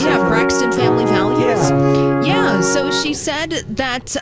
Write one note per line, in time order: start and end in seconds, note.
0.00 0.77 F#3
0.00 0.77 C#4
0.00 1.53 F#4
0.00 0.78 A#4
0.78 1.56 B2
0.78 1.54 D#4
0.78 2.31 G#4
1.53 2.29 C#3
1.53 3.08 C#4
1.53 2.30 F4
2.29 3.06 F#3
2.29 3.08 F#4
2.29 3.08 A#4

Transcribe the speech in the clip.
I Yeah, feel like. Braxton Family Values. Yeah. Yeah. So she said that